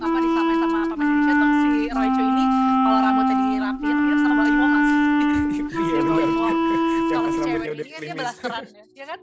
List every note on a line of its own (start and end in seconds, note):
0.00 0.94 E4
0.94 1.89 D4
1.89 3.79 C4
3.79 5.69 D4
5.72 7.63 E4